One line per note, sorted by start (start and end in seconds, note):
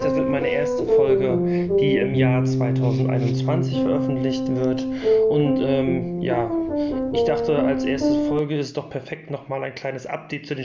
0.00 0.40 C4
0.40 0.83 B3
0.87 1.07 A3
1.07 1.28 G3
1.28 1.68 F3
1.68 2.11 G3
2.13 3.72 C3
3.72 5.00 C4
5.02 5.44 A3
5.44 5.86 C4
5.86 6.28 F3
6.30 6.47 F4
6.47 6.69 E4
6.69 6.91 D4
6.91 7.12 C4
7.13 7.55 A#3
7.55 7.98 C4
8.00 8.39 D4